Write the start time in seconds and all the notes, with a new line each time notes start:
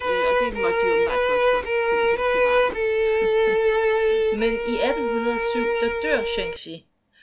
0.00 B4
0.54 A#4
1.08 B4
1.65 A#4
2.16 B4
2.73 A4
4.38 A#4